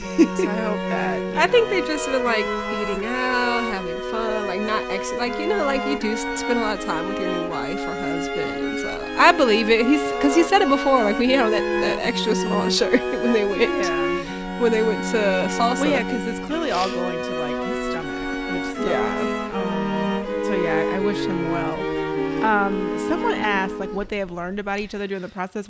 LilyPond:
<<
  \new Staff \with { instrumentName = "violin" } { \time 4/4 \tempo 4 = 80 cis''2 dis''4 e''4 | fis''4 dis''2 f''4 | fis''4 dis''4 f''4. fis''8 | gis''4 f''4 fis''4 gis''4 |
ais''4 gis''2 fis''4~ | fis''2 dis''4. e''8 | fis''4 e''4 dis''4 b'4 | ais'2 gis'2 | }
  \new Staff \with { instrumentName = "violin" } { \time 4/4 ais'2 b'2 | cis''4 b'2. | ais'4 gis'2.~ | gis'4 cis''2 b'4 |
ais'4 dis''4 cis''4 ais'4~ | ais'2 fis'2~ | fis'4 gis'4 ais'4 gis'4~ | gis'4 g'4 dis'2 | }
  \new Staff \with { instrumentName = "viola" } { \time 4/4 fis'2. gis'4 | fis'2. gis'4 | cis'4 dis'4 cis'2 | dis'4 gis'4 cis'4 f'4 |
fis'2 f'4 cis'4~ | cis'2 b2 | cis'4 b4 ais4 dis'4 | e'4 dis'8 cis'8 b2 | }
  \new Staff \with { instrumentName = "cello" } { \time 4/4 fis2 b8 ais8 gis4 | ais4 b2 gis4 | ais4 c'4 cis'2 | c'4 cis'8 b8 ais4 gis4 |
fis4 b4 cis'4 fis4~ | fis2 b2 | ais4 gis4 g4 gis4 | cis4 dis4 gis2 | }
>>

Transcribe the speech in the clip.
so I hope that. I know. think they've just been like eating out, having fun, like not ex, like, you know, like you do spend a lot of time with your new wife or husband. And so I believe it. He's, cause he said it before, like we had that, that extra small shirt when they went. Yeah when they went to salsa. Well, yeah, because it's clearly all going to like his stomach, which sucks. Yeah. Um. So yeah, I wish him well. Um, someone asked like what they have learned about each other during the process.